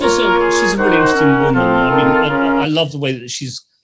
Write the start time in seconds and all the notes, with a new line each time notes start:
0.00 A#3 F4 A#4 C#5
0.40 G#4
0.76 D#3 D#4 F#4 C5
1.13 C#4 A#4
1.53 F3 C4 F4 A4
1.88 D#3
2.27 C#3 C#4 A#4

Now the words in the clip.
also she's a really interesting woman. I mean, Mm. and I love the way that she's